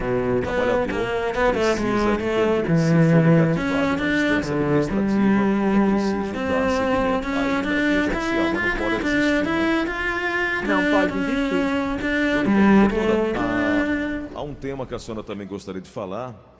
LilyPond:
\new Staff \with { instrumentName = "cello" } { \time 4/4 \tempo 4 = 135 b,4 b4 ais4 b8 a8 | gis4 a4 e2 | cis'4 d'4 d4 g4~ | g2~ g16 c'4.~ c'16~ |
c'16 cis'4 d'4 e'4 f'8 e'16~ | e'16 d'4 e'4 f'4.~ f'16 | d'4 cis'2 d'4 | g4 a4 d'2 | }